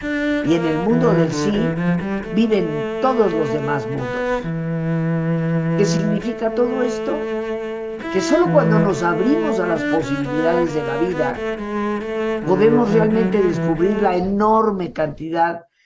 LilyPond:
\new Staff \with { instrumentName = "cello" } { \time 4/4 \tempo 4 = 135 d'4 ais4 e4 d8 e8 | f8 g8 a2.~ | a4 b4 e2~ | e2 a2~ |
a2 e'4 e4 | a2 d'8 cis'8 b4 | ais4 b8 a8 gis4 a4 | d4 e8 fis8 gis8 e8 a4 | }